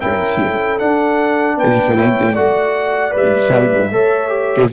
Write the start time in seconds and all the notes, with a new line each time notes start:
0.00 C#4 E4 A#4 G5
0.41 A4
0.78 D4 F#5
1.56 B3 B4 G5
1.94 E4 C#5
2.32 A3 F#4 D5 F#5
3.10 G3 B4
3.16 E5
3.90 A3 A4 C#5
4.28 G4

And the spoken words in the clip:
que venciere. Es diferente el salvo que es